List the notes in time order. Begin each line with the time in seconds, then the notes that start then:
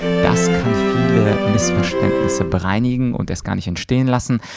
0.00 F3 C4 A4 D5
0.33 E5
0.46 F5
0.63 G3 G4 E5
0.93 F3
1.25 G3 B3 D5
1.58 F2 F4
1.88 C3 G3 E4 C5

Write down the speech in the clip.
das kann viele Missverständnisse bereinigen und es gar nicht entstehen lassen.